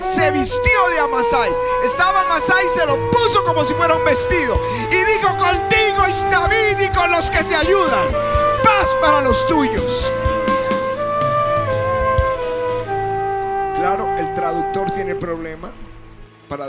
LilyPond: \new Staff \with { instrumentName = "flute" } { \time 4/4 \tempo 4 = 126 fis'4 b'4 ais'4 b'4 | cis''4 b'4 ais'4 b'4~ | b'2 a'4 g'4~ | g'1 |
c''4 d''4 c''2 | a'8 b'8 c''2 d''4~ | d''8 c''4. b'4 g'4~ | g'1 | }